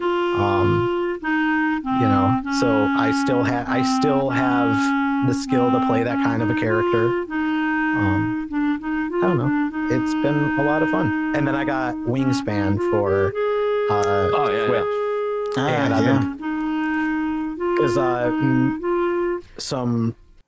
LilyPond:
\new Staff \with { instrumentName = "clarinet" } { \time 4/4 \tempo 4 = 99 f'2 dis'4 c'4 | cis'2 c'4 cis'4~ | cis'4 c'4 cis'8 dis'8 f'4 | dis'2 d'8 dis'8 f'8 d'8 |
dis'1 | cis'8 dis'8 f'8 g'8 gis'2~ | gis'2 cis'4 dis'4~ | dis'4 f'4 dis'4 f'4 | }